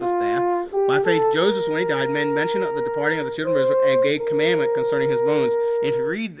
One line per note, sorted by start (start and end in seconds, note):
0.00 0.68 F4
0.72 1.03 G4
1.03 1.35 A4
1.35 3.42 A#4
3.43 4.12 C5
4.16 6.18 A#4